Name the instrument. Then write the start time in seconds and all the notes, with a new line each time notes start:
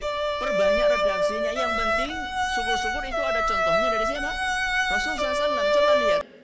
violin
0.01 D5
1.55 E5
2.09 F#5
3.11 E5
4.14 F#5
5.18 D5